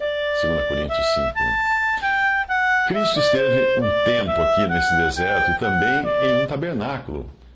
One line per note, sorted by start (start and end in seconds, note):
0.00 0.88 D5
0.88 1.33 E5
1.34 2.01 A5
2.01 2.45 G5
2.47 2.92 F#5
2.93 3.15 E5
3.15 3.36 D5
3.36 3.81 C5
3.81 4.25 D5
4.26 4.68 E5
4.68 5.13 F#5
5.15 5.59 G5
5.61 6.03 F#5
6.03 6.48 D5